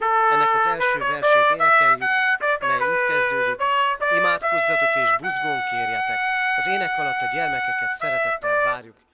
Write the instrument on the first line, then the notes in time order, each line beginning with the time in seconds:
trumpet
0.00 A4
0.78 B4
1.00 C#5
1.21 D5
1.59 E5
2.00 F#5
2.41 D5
2.61 C#5
2.79 B4
3.59 C#5
4.00 D5
4.42 E5
5.22 F#5
7.99 E5
8.42 D5